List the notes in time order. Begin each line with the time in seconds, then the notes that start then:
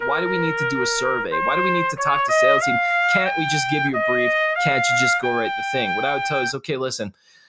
0.00 A#4
1.31 C5
1.96 C#5
2.28 D#5
2.61 F5
3.25 G5
3.93 D#5
4.55 F5
5.22 G5